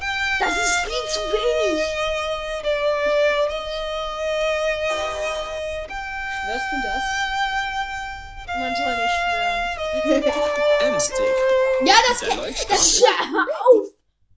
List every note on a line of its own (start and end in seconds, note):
0.00 0.42 G5
0.42 0.85 F5
0.89 2.63 D#5
2.63 3.48 D5
3.48 5.87 D#5
5.89 8.47 G5
8.47 9.77 F5
9.77 10.21 D#5
10.21 11.08 D5
11.11 11.98 C5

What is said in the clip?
Das ist viel zu wenig. Ich kauf das. Schwörst du das? Man soll nicht schwören. M-Stick. Ja, das Das hör auf!